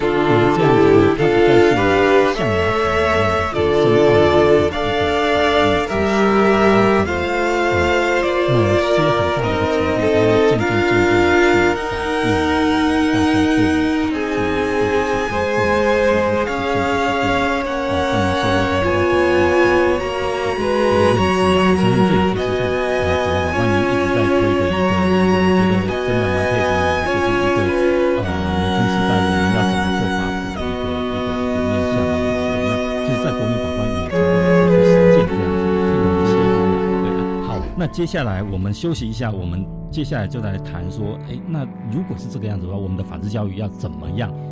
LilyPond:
<<
  \new Staff \with { instrumentName = "violin" } { \time 4/4 \tempo 4 = 51 a'4 f''4 e''4 d''4 | f''4 e''4 f''4 d''4 | dis''4 f''4 fis''2 | gis''2 f''4 fis''4 |
gis''4 ais''2 gis''4~ | gis''4 ais''4 gis''2 | fis''2 dis''2~ | dis''4 cis''8 b'8 a'2 | }
  \new Staff \with { instrumentName = "violin" } { \time 4/4 f'8 g'8 a'8 b'8 cis''4 a'4 | d''4 ais'4 c''4. ais'8~ | ais'8 a'8 ais'2. | gis'4 c''4 cis''2~ |
cis''4. b'8 cis''8 ais'8 dis''4 | cis''2 dis''4 cis''8 b'8 | ais'2 fis'2~ | fis'4 gis'4 fis'2 | }
  \new Staff \with { instrumentName = "viola" } { \time 4/4 d'8 e'8 f'8 g'8 a'4 f'4 | a'4 g'4 f'2 | dis'4 f'4 dis'2~ | dis'4 gis'2 cis'4 |
f'4 fis'2. | f'4 fis'2 f'4 | cis'2 b2~ | b4 gis4 cis'2 | }
  \new Staff \with { instrumentName = "cello" } { \time 4/4 d4 d'4 a4 d4 | d'4 g4 a4 ais4 | c'4 d'4 dis'2 | c'4 gis4 cis'4 ais4 |
b4 ais8 gis8 fis4 b4 | cis'4 fis4 b4 cis'4 | fis2 b2~ | b4 f4 fis2 | }
>>